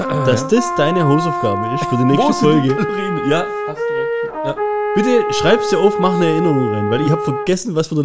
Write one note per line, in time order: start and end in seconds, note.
0.00 0.54 C4
0.54 2.67 F4
2.67 3.75 G#4
3.76 4.29 A#4
4.33 4.56 D#4
4.56 7.50 G#4